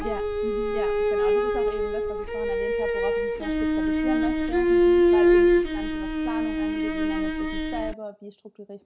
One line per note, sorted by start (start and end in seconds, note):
0.00 2.26 G#4
2.27 3.40 A#4
3.40 4.52 D#4
4.52 5.64 F4
5.64 7.91 D#4